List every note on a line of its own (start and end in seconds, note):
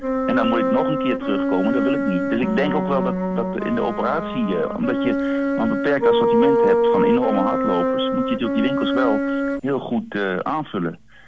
0.00 1.19 C4
1.19 2.39 C#4
2.41 3.58 F#3
3.58 4.78 G#3
4.81 6.00 C#4
6.00 7.19 A#3
7.19 8.39 C4
8.41 9.59 C#4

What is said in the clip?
En dan moet ik nog een keer terugkomen, dat wil ik niet. Dus ik denk ook wel dat, dat in de operatie, uh, omdat je een beperkt assortiment hebt van enorme hardlopers, moet je natuurlijk die winkels wel heel goed uh, aanvullen.